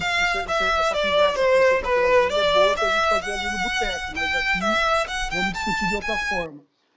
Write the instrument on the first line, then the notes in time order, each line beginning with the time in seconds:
violin
0.00 F5
0.48 E5
0.93 D5
1.35 C5
1.84 B4
2.29 D5
2.76 E5
3.21 F#5
4.15 G5
4.60 E5
5.07 F#5
5.30 G5
5.54 A5
6.01 G#5